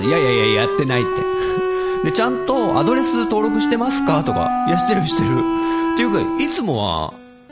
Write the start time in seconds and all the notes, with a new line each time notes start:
0.00 G4
0.86 F#4
2.51 E4
3.35 D4
3.80 C#4
4.22 B3
5.06 E4